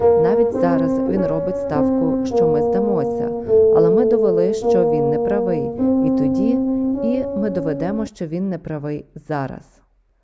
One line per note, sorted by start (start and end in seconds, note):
0.00 0.53 A#3
0.53 1.11 C4
1.15 1.73 C#4
1.73 2.30 C4
2.30 3.46 A#3
3.46 4.62 A3
4.62 5.77 A#3
5.78 6.93 C4
6.93 8.07 C#4